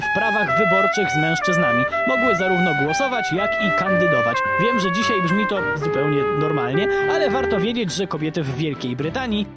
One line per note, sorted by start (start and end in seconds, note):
0.00 0.47 G#5
0.47 0.93 E5
0.93 1.41 F#5
1.41 1.89 D5
1.91 2.38 E5
2.38 2.87 F#5
2.88 3.11 G5
3.11 3.36 F#5
3.37 3.85 E5
3.85 4.33 D5
4.33 4.82 C5
4.82 5.28 C#5
5.28 5.52 C5
5.55 5.79 A#4
5.81 6.73 G#4
6.73 7.69 G4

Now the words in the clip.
w prawach wyborczych z mężczyznami. Mogły zarówno głosować, jak i kandydować. Wiem, że dzisiaj brzmi to zupełnie normalnie, ale warto wiedzieć, że kobiety w Wielkiej Brytanii